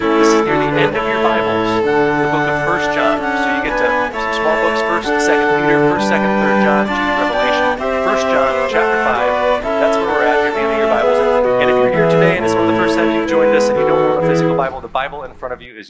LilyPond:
<<
  \new Staff \with { instrumentName = "clarinet" } { \time 4/4 \tempo 4 = 131 a'4. b'8 cis''2 | fis''2~ fis''8 e''8 fis''4 | gis''4 a''2 fis''4~ | fis''4 g''2 a''4 |
g''4 e''2 fis''4 | d''4 e''4 fis''4 e''4~ | e''4 dis''4 e''4 cis''4~ | cis''4 b'4 a'4 gis'4 | }
  \new Staff \with { instrumentName = "violin" } { \time 4/4 e'4 fis'8 gis'8 a'2~ | a'1 | b'4 cis''2 a'4~ | a'4 b'2 d''4~ |
d''4 c''2. | b'4 a'2. | gis'4 fis'4 gis'4 e'4~ | e'2 fis'4 e'4 | }
  \new Staff \with { instrumentName = "trombone" } { \time 4/4 cis'4 d'4 e'2 | d'1~ | d'4 e'2 d'4~ | d'2. f'4 |
d'4 g'2 a'4 | fis'4 e'4 d'4 cis'4 | b2. a4~ | a4 b2. | }
  \new Staff \with { instrumentName = "cello" } { \time 4/4 a4 d4 a4 a,4 | d2 d'4 cis'4 | b4 a2 d'4 | d4 g2 d'4 |
b4 c'4. b8 a4 | b4 cis'4 d'4 a4 | b4 b,4 e4 a,4 | a4 gis4 dis4 e4 | }
>>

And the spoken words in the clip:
This is near the end of your Bibles, the book of First John. So you get to some small books, First, Second Peter, First, Second, Third John, Jude, Revelation, First John, chapter five. That's where we're at near the end of your Bibles. And, and if you're here today and it's one of the first times you've joined us and you don't own a physical Bible, the Bible in front of you is